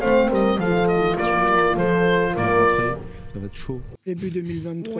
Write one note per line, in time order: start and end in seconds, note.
0.00 0.30 A3
0.00 0.59 C4
0.00 0.28 C5
0.00 0.29 F5
0.28 0.58 G3
0.28 0.58 A#4
0.28 0.60 D#5
0.58 1.16 F3
0.58 2.94 F4
0.58 1.18 A4
0.58 0.87 F5
0.87 1.17 D#5
1.17 1.76 A#3
1.17 1.77 A#4
1.17 1.76 D5
1.76 2.35 F3
1.76 2.32 A4
1.76 2.36 C5
2.32 2.94 A#3
2.32 2.91 A#4
2.32 2.95 D5